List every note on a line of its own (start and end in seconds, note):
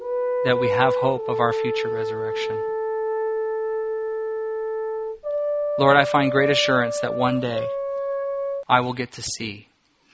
0.00 1.15 B4
1.15 5.19 A4
5.23 7.49 D5
7.49 8.63 C#5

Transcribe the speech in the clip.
that we have hope of our future resurrection. Lord, I find great assurance that one day I will get to see